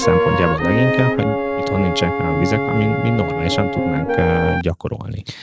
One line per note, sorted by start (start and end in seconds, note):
0.00 0.59 A#3
0.00 0.58 F4
0.00 0.57 A#4
0.00 0.57 C#5
0.57 1.17 C4
0.57 1.16 D#4
0.57 4.03 G#4
0.57 1.15 D#5
1.16 4.61 C#4
1.16 2.32 C#4
1.16 4.06 F5
2.32 3.47 C#3
3.47 3.74 C#4
3.74 4.03 C4
4.04 4.61 A#3
4.04 4.61 A#4
4.04 4.61 G5